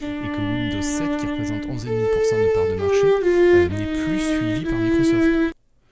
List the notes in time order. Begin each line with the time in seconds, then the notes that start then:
0.00 D4
1.85 A4
2.78 G4
3.22 F4
3.71 D#4
4.64 E4